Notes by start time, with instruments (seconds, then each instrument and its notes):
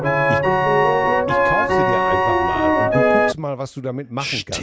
0.00 tuba C#3, trombone E4, horn C#5, trumpet G#5
0.42 tuba F#3, trombone F#4, trumpet A#5
0.64 tuba G#3
0.84 tuba A#3
1.05 tuba B3
1.26 tuba C#4, trombone F4, trumpet G#5
1.68 tuba F#3, trombone F#4, trumpet A#5
2.10 tuba F#4
2.27 tuba F4
2.53 tuba D#4, horn D#5
2.72 tuba C#4
2.91 tuba B3, trombone G#4, trumpet G#5